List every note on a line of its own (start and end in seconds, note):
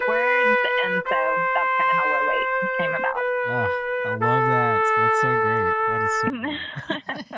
0.00 1.04 B4
1.05 3.15 C5
3.15 4.20 B4
4.20 6.30 A4